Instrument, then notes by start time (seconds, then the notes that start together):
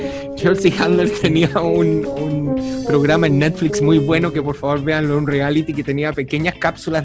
tuba
0.00 C#4
0.40 G3
0.78 G#3
1.21 C#3
1.63 G#3
2.03 C#4
2.46 C4
2.84 A#3
3.07 G#3
3.27 F#3
3.68 G#3
4.10 C#3